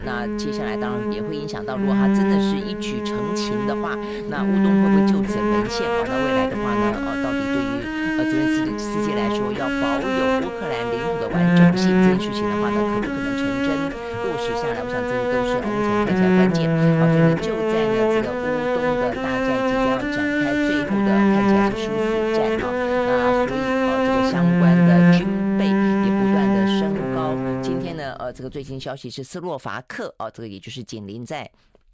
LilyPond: \new Staff \with { instrumentName = "cello" } { \time 4/4 \tempo 4 = 69 gis2 g4 gis4~ | gis4 g4 gis8 ais8 c'8 gis8 | cis'4 dis'4 gis4 cis'8 c'8 | ais4 f8 fis8 gis4 cis'4 |
ais4 b4 gis8 fis8 e4 | a4 b4 c'4 d'4 | g4 a4 b4 c'4 | f4 g2 c4 | }